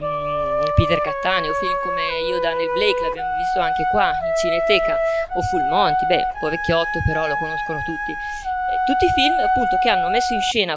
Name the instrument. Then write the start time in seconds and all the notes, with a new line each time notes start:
flute
0.00 D5
1.05 C#5
2.09 B4
3.16 F#5
4.21 E5
5.28 F#5
6.33 G#5
8.42 F#5